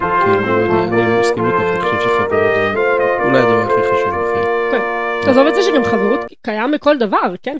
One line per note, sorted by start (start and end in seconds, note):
0.00 0.23 F3
0.00 0.42 F4
0.00 0.19 A4
0.00 0.90 C5
0.19 0.46 G3
0.19 0.42 G4
0.42 0.66 A3
0.42 0.65 C4
0.42 1.36 F4
0.66 0.89 F3
0.66 0.90 A3
0.90 1.36 A#3
0.90 1.37 A#3
0.90 1.36 D5
1.36 1.82 F3
1.36 2.28 F4
1.36 1.82 A4
1.42 1.82 C5
1.82 2.28 A#3
1.82 2.74 A#4
1.82 2.28 D5
2.29 2.50 A3
2.29 2.74 G4
2.29 2.75 D#5
2.50 2.72 G3
2.72 3.17 A3
2.72 6.28 F4
2.72 3.20 C5
2.72 2.98 F5
2.99 3.19 D#5
3.18 3.64 A#3
3.18 3.65 A#4
3.18 3.65 D5
3.65 4.13 A3
3.65 4.11 C5
4.11 6.28 A#3
4.11 6.28 A#4
4.11 6.28 D5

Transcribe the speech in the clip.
כאילו, אני מסכים איתך, אני חושב שחברים זה אולי הדבר הכי חשוב בחיים. עזוב את זה שגם חברות קיים בכל דבר, כן?